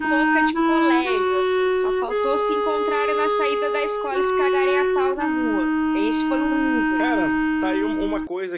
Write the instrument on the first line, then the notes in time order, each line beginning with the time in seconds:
clarinet
0.00 D#4
0.52 E4
1.03 F#4
2.07 G#4
4.11 F#4
5.16 D#4